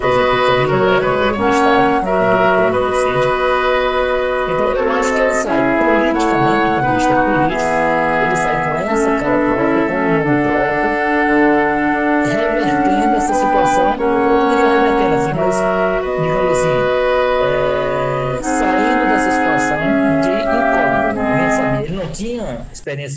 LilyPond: <<
  \new Staff \with { instrumentName = "flute" } { \time 4/4 \tempo 4 = 88 dis''4 cis''4 fis''4 e''4 | dis''2. cis''8 dis''8 | e''4 fis''2 e''4~ | e''2. fis''4~ |
fis''2 e''8 fis''4 g''8~ | g''8 fis''2 e''4 dis''8~ | dis''2. fis''4~ | fis''4 e''2 dis''4 | }
  \new Staff \with { instrumentName = "oboe" } { \time 4/4 b'4 ais'8 b'8 cis''4 ais'4 | b'2. a'4 | gis'4 cis''4 b'8 fis'8 gis'4~ | gis'4 a'2.~ |
a'2.~ a'8 b'8~ | b'8 cis''2 ais'4 b'8~ | b'2. gis'4~ | gis'2 g'4 gis'4 | }
  \new Staff \with { instrumentName = "clarinet" } { \time 4/4 fis'2 cis'4 fis'4~ | fis'1 | e'2 dis'4 b4~ | b4 cis'8 d'8 e'8 cis'8 d'4~ |
d'1~ | d'8 cis'2 fis'4.~ | fis'2. dis'4~ | dis'4 cis'4 ais4 c'4 | }
  \new Staff \with { instrumentName = "bassoon" } { \time 4/4 b4 fis8 gis8 ais4 fis4 | b2. c'4 | cis'8 b8 a4 b4 e4~ | e4 a8 b8 cis'8 a8 d'4~ |
d'8 d4 d'4 cis'4 b8~ | b8 ais2 fis4 b8~ | b2. c'4~ | c'4 cis'2 gis4 | }
>>